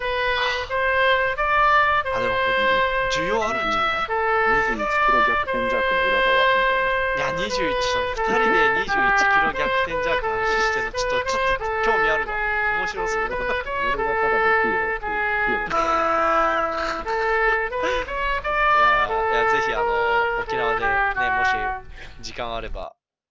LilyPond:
\new Staff \with { instrumentName = "oboe" } { \time 4/4 \tempo 4 = 88 b'4 c''4 d''4 c''4~ | c''4 e''4 a'4 d''4 | c''2. b'4 | a'4 g'4 c''8 b'8 a'4 |
b'8 c''8 a'4 gis'4 a'8 b'8 | cis''8 a'4. gis'4 e'4~ | e'4 a'4 b'8 cis''8 d''4 | a'4 ais'4 a'8 g'8 fis'4 | }